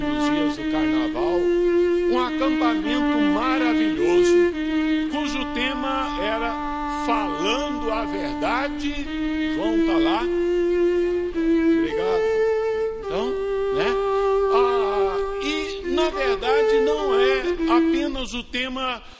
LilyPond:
\new Staff \with { instrumentName = "viola" } { \time 4/4 \tempo 4 = 106 d'4 dis'4 f'2 | dis'4 d'4 dis'4 f'4 | dis'4 d'2.~ | d'1 |
dis'4 e'4 f'2 | e'4 a'2 g'4~ | g'1 | f'8 g'8 a'4 g'8. f'16 e'4 | }